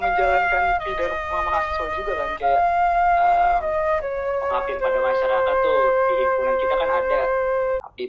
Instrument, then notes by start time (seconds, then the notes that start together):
flute
0.00 F5
0.79 D#5
2.41 F5
3.60 D#5
4.01 C#5
4.80 C5